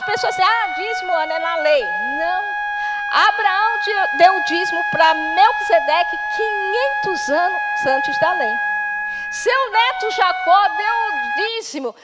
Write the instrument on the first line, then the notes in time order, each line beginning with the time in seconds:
trumpet
0.00 F#5
1.78 G#5
9.71 F#5
10.62 G#5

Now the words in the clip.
pessoas dizem, ah, dízimo é na lei. Não. Abraão deu dízimo para Melquisedeque 500 anos antes da lei. Seu neto Jacó deu o dízimo